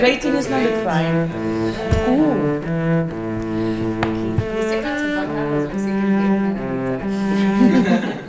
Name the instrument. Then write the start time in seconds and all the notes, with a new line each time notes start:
cello
0.00 C4
0.23 B3
0.45 A3
0.90 E3
1.30 A2
1.76 A3
2.17 D3
2.65 E3
3.11 A2
4.39 A3
4.82 D4
5.25 D3
5.72 G3
6.55 C3
7.01 G3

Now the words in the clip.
Rating is not a crime. Ah. Oeh. Oké. Moest ik naar het gevangen gaan, dan zou ik zeker vijf merengue taarten